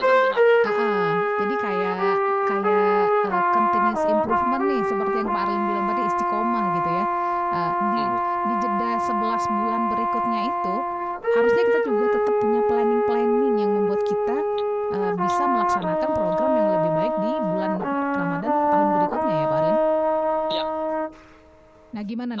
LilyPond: \new Staff \with { instrumentName = "trombone" } { \time 4/4 \tempo 4 = 91 c''8 ais'8 gis'2 g'4 | gis'4 f'4 dis'8 f'8 g'4 | f'1~ | f'1~ |
f'4 ais'4 gis'2~ | gis'2. f'4 | dis'2. cis'4 | d'4 dis'2. | }